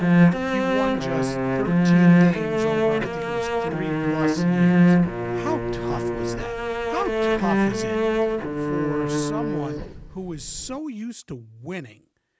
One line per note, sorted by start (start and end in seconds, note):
0.00 0.32 F3
0.32 0.97 C4
0.97 1.65 C3
1.65 2.33 F3
2.34 3.01 A3
3.04 3.71 A#3
3.71 4.37 D#3
4.37 5.04 F3
5.05 6.38 A#2
6.38 7.05 A#3
7.05 7.39 A3
7.39 7.71 G3
7.71 8.38 A3
8.43 9.78 D3